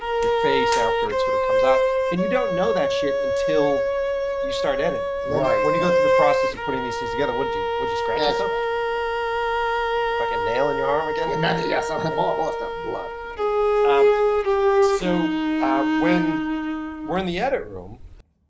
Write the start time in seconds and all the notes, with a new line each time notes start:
0.00 A#4
1.11 C5
2.16 C#5
5.43 C5
6.56 A#4
13.36 G#4
14.44 G4
15.02 D#4